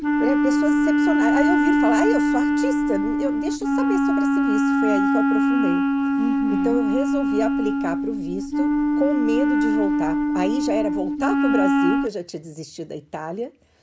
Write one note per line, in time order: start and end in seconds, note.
0.00 3.58 D4
3.59 8.49 C#4
8.49 11.17 D4
11.17 12.07 C#4